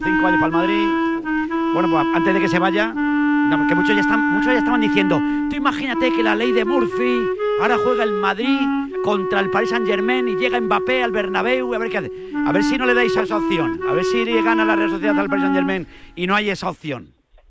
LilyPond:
\new Staff \with { instrumentName = "clarinet" } { \time 4/4 \tempo 4 = 122 dis'4 e'4. dis'8 e'4~ | e'2 d'2~ | d'1 | e'4 fis'8 f'8 fis'4 gis'4~ |
gis'4 cis'4 fis'2~ | fis'1~ | fis'4 d'4 fis'4 e'4 | fis'4 e'4. d'8 cis'4 | }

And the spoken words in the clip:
Cinco años para el Madrid. Bueno, pues antes de que se vaya. No, porque muchos ya, están, muchos ya estaban diciendo, tú imagínate que la ley de Murphy ahora juega el Madrid contra el Paris Saint Germain y llega Mbappé al Bernabéu, a ver qué hace. A ver si no le dais esa opción. A ver si gana la Real Sociedad al Paris Saint Germain y no hay esa opción.